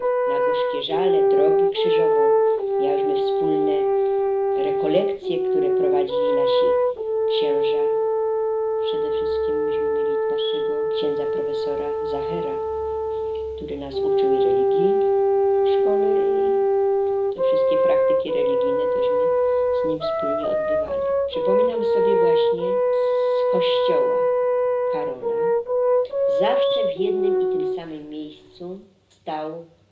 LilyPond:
\new Staff \with { instrumentName = "horn" } { \time 4/4 \tempo 4 = 69 b'4 g'4 a'4 g'4~ | g'2 fis'4 b'4 | a'1~ | a'1 |
g'1 | c''4 b'2 e''8 dis''8 | cis''8 b'8 ais'4 b'2~ | b'4 ais'8 b'8 cis''4 fis'4 | }